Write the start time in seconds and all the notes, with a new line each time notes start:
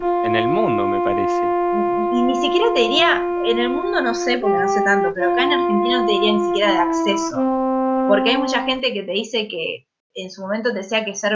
0.00 F4
4.39 G4
5.14 F4
6.60 E4
7.30 C4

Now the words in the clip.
en el mundo me parece. Y, ni siquiera te diría, en el mundo no sé porque no sé tanto, pero acá en Argentina no te diría ni siquiera de acceso, porque hay mucha gente que te dice que en su momento te decía que ser